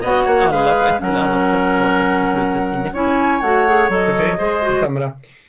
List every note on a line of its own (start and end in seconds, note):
0.00 0.26 B3
0.00 0.52 F#4
0.00 0.24 D#5
0.00 0.51 F#5
0.24 0.50 A#3
0.24 0.48 C#5
0.51 0.99 G#3
0.51 0.98 G#4
0.51 0.99 B4
0.51 0.99 F5
0.98 2.92 F#3
0.98 2.92 C#4
0.98 2.93 A#4
0.98 2.94 F#5
2.92 3.41 C#4
2.92 3.43 E4
2.92 4.37 C#5
2.92 3.40 G#5
3.40 3.88 A3
3.40 3.67 F#4
3.40 3.89 F#5
3.67 3.89 G#4
3.88 4.37 F#3
3.88 4.37 A4
3.88 4.86 D#5
4.37 4.86 G#3
4.37 4.62 G#4
4.37 4.86 C5
4.62 4.86 F#4